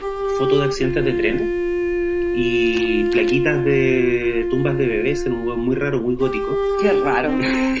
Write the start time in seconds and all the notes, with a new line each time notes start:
0.00 G4
0.79 F4
6.19 G4
7.25 C4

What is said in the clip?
fotos de accidentes de trenes y plaquitas de tumbas de bebés. Era un hueón muy raro, muy gótico. Qué raro.